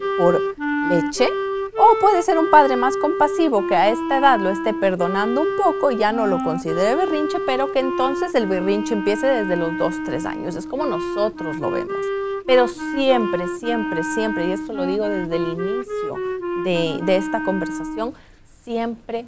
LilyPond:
\new Staff \with { instrumentName = "clarinet" } { \time 4/4 \tempo 4 = 106 g'4 d'4 g'4 a'4 | g'2~ g'16 f'8 e'4~ e'16~ | e'8. g'2 c'4 g'16~ | g'4.~ g'16 f'4 dis'4~ dis'16~ |
dis'2. f'4 | dis'8 f'8 g'4 f'8 dis'8 f'4 | dis'2 cis'8 dis'8 f'8 g'8 | gis'8 fis'8 f'8 dis'16 cis'16 dis'2 | }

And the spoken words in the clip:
por leche, o puede ser un padre más compasivo que a esta edad lo esté perdonando un poco y ya no lo considere berrinche, pero que entonces el berrinche empiece desde los dos, tres años. Es como nosotros lo vemos. Pero siempre, siempre, siempre, y esto lo digo desde el inicio de, de esta conversación, siempre